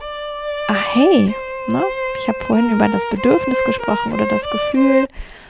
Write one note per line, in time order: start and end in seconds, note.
0.00 1.26 D5
1.28 2.52 C5
2.52 3.15 A#4
3.17 3.78 C5
3.78 4.10 A#4
4.12 4.42 C5
4.42 4.74 D5
4.74 5.06 C5